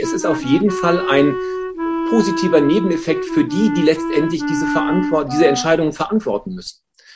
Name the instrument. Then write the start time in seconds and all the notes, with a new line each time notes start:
clarinet
0.00 E4
0.19 D#4
0.39 C#4
0.65 F#4
1.74 E4
3.05 F#4
3.26 E4
3.46 D4
3.92 E4
4.36 D4
5.24 B3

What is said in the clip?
Es ist auf jeden Fall ein positiver Nebeneffekt für die, die letztendlich diese, Verantwort diese Entscheidungen verantworten müssen.